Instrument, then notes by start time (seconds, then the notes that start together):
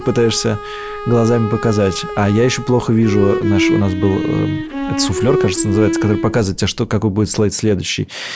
viola
0.00 G#4
3.03 F#4
3.42 E4
3.82 D#4
4.71 C#4
5.10 F#4
5.55 E4